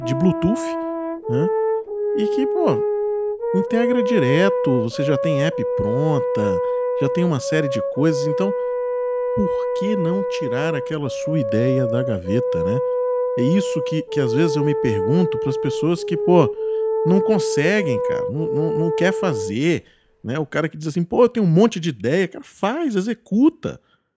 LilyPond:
\new Staff \with { instrumentName = "horn" } { \time 4/4 \tempo 4 = 98 e'2 a'4 gis'4~ | gis'4. ais'8 b'2 | cis''4 b'2. | cis''4 b'2.~ |
b'2 cis''2 | b'2. a'4~ | a'2 gis'4 a'4~ | a'4 b'4 a'2 | }